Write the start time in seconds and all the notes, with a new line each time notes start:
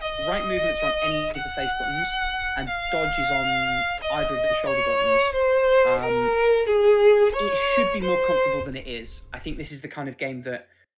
0.00 D#5
1.34 F#5
2.66 F5
4.02 D#5
4.66 C#5
5.32 C5
6.02 A#4
6.66 G#4
7.33 C#5
8.02 C5